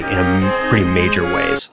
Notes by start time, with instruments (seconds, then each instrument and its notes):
0.00 cello A#3 C#4, oboe G4 D#5
0.40 cello C4, oboe G#4
0.60 cello D#4
0.80 cello G#3 G#4, oboe C5
1.18 cello C#4, oboe C#5 F5